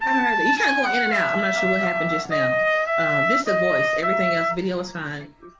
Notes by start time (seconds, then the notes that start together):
0.00 A5
0.57 G#5
0.85 F#5
1.11 E5
2.30 D#5
2.86 E5
3.45 D#5
4.02 E5